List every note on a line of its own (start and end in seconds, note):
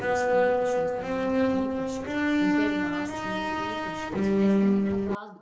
0.00 1.02 B3
1.02 2.05 C4
2.06 3.08 D4
3.08 4.12 D#4
4.13 5.15 G3